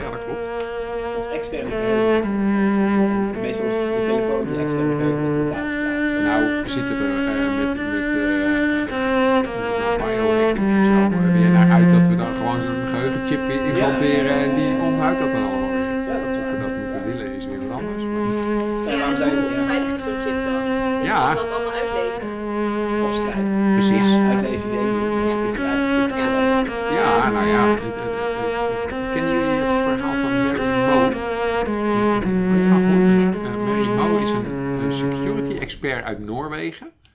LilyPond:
\new Staff \with { instrumentName = "cello" } { \time 4/4 \tempo 4 = 54 ais4. a8 g4 a4 | d4 d'4 cis'4 d'4 | c'8 ais8 a8 g8 f4 c'4~ | c'1 |
gis4 cis'4 c'4 ais4 | gis4 g4 gis4 cis'8 c'8 | ais8 gis8 ais4 c'4 cis'8 c'8 | ais8 gis8 fis4 gis4 cis4 | }